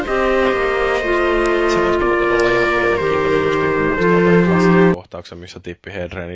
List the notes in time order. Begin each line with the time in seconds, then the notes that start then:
0.00 G4 C5
0.06 C4 D#5
0.52 A#3
1.01 A3 F4
1.99 A#3 A#4 D5
2.97 D#3 G4 C5
3.96 F3 F4 A4
4.45 D#4 G4